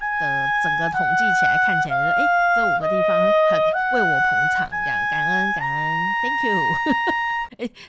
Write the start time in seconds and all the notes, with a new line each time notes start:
0.00 G#5
0.93 F#5
1.88 F5
2.80 D#5
3.72 F#5
4.70 G#5
5.59 A#5